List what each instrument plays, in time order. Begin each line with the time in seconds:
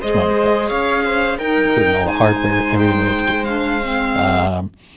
0.00 cello G#3, clarinet G#4, viola C5, violin D#5
0.68 cello C#4, viola C#5, violin F5
1.04 viola C5
1.38 cello D#4, clarinet D#4, viola A#4, violin G5
2.05 cello G#3, viola C5, violin G#5
2.78 violin G5
3.44 clarinet D4, violin F5
3.81 clarinet C4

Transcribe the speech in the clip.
200 bucks, including all the hardware everything we had to do. Um,